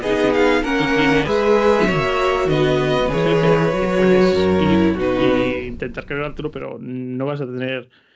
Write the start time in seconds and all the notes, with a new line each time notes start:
0.00 B3 D#4 G#4 D#5
0.33 F5
0.63 A#3 C#4 A#4 F#5
1.24 G#3 G#4 B4 E5
1.86 A#3 F#4 C#5
2.49 B3 B4 D#5
3.08 E3 G#4 C#5
3.73 F#3 F#4
4.32 F#2 A#4
4.67 E4
4.94 B2 D#4 F#4
5.00 B4